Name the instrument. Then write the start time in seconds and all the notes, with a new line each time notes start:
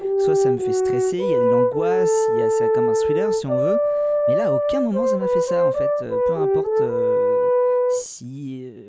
horn
0.00 G4
0.57 F#4
1.18 B4
1.72 A4
3.48 D5
4.92 C5
5.19 B4
5.47 C5
5.74 D5
6.08 B4
6.36 G4
6.63 A4
6.88 B4